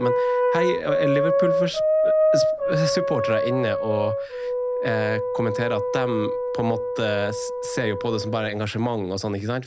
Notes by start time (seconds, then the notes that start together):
0.00 B4
0.85 C#5
1.73 D#5
2.58 C#5
4.29 B4